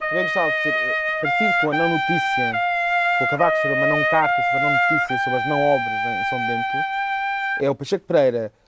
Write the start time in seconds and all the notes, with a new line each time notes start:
0.00 D#5
1.24 F5
1.71 G5
2.53 F5
3.38 D#5
4.22 F5
5.08 G5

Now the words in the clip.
Também gostava de fazer, eh, parecido com a não notícia, com o Cavaco sobre uma não carta, sobre a não notícia, sobre as não obras né, em São Bento, é o Pacheco Pereira